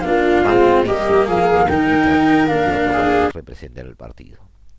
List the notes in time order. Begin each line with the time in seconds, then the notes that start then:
0.00 A#3 D4 F4 F5
0.46 G#3 C4
0.85 G3 A#3 G4 D#5
1.27 F3 G#4 F5
1.66 D#3 D#4 A#4 G5
2.47 A#3 D4 F5
2.92 G#4